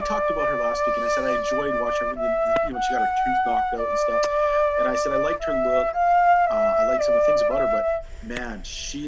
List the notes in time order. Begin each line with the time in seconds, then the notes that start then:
0.00 D5
2.16 E5
2.72 F#5
3.77 D5
5.39 E5
5.93 F5
6.46 E5
6.98 D5
7.50 E5